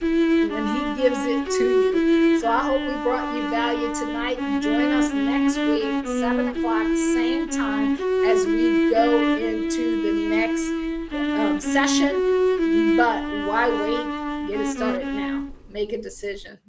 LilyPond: \new Staff \with { instrumentName = "viola" } { \time 4/4 \tempo 4 = 124 e'4 d'4 cis'4 fis'4 | e'4 d'2.~ | d'4 cis'8 d'4 cis'4 d'8 | cis'8 b4 e'2 cis'8~ |
cis'8 fis'4 e'4 d'4 e'8~ | e'2. d'4 | cis'4 fis'4 e'4 d'4~ | d'2 cis'8 b8 cis'4 | }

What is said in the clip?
when he gives it to you. So I hope we brought you value tonight. Join us next week, seven o'clock, same time as we go into the next um, session, but why wait? Get it started now. Make a decision.